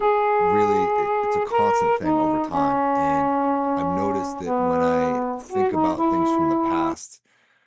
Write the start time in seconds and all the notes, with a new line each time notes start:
0.00 G#4
1.50 A#4
2.00 D#4
2.48 C#4
4.43 B3
5.49 F#4
5.70 D#4
5.95 E4